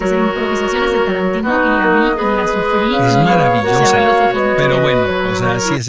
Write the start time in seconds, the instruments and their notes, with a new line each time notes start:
0.00 bassoon F#3, clarinet F#4, oboe A#4, flute C#5
0.34 bassoon G#3
0.73 bassoon A#3
1.06 bassoon F#3
1.41 bassoon B3, clarinet D#4, oboe F#4, flute D#5
1.81 bassoon A#3
2.14 bassoon B3, clarinet G#4, oboe B4
2.52 bassoon G#3
2.88 bassoon C#4, flute F5
3.26 bassoon B3, oboe C#5
3.62 bassoon A#3, clarinet F#4, flute F#5
3.97 flute F5
4.32 bassoon B3, flute D#5
4.69 oboe B4
5.05 bassoon F#3, flute C#5
5.41 oboe A#4
5.63 clarinet E4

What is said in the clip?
a hacer improvisaciones de Tarantino y la vi y la sufrí. Es maravillosa. Cerré los ojos mucho Pero tiempo. bueno, o sea, así es